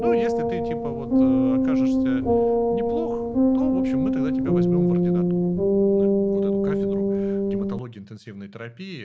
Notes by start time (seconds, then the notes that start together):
0.00 A#3
1.10 C4
2.25 A#3
3.34 C4
4.46 F3
5.57 G3